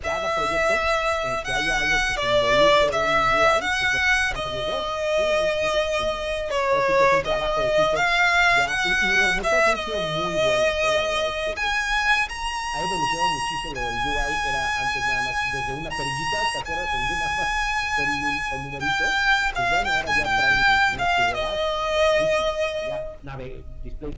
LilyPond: \new Staff \with { instrumentName = "violin" } { \time 4/4 \tempo 4 = 83 e''2 fis''4 d''4 | e''4 fis''4 dis''2~ | dis''4 cis''4 dis''4 f''4 | fis''4 e''8 dis''2~ dis''8 |
gis''4 ais''2 gis''4~ | gis''2 ais''4 gis''4~ | gis''2 g''4 f''8 g''16 gis''16 | g''4 f''8 dis''2~ dis''8 | }